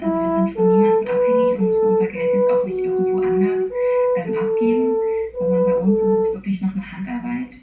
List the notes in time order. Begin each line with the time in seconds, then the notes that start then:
0.01 E4
0.55 A4
1.05 B4
1.58 A4
2.14 B4
2.66 F#4
3.70 B4
4.25 A4
5.33 B4
5.84 A4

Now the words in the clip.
Also wir sind von niemandem abhängig und müssen unser Geld jetzt auch nicht irgendwo anders ähm, abgeben, sondern bei uns ist es wirklich noch eine Handarbeit.